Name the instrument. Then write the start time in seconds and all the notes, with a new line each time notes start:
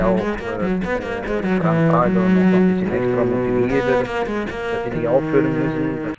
cello
0.00 F#3
0.18 G#3
0.39 A#3
0.61 F#3
0.84 B3
1.02 A#3
1.26 G#3
1.43 F#3
1.61 E3
2.04 F#3
2.89 B2
3.69 B3
4.05 A#3
4.26 G#3
4.50 A#3
4.94 D#3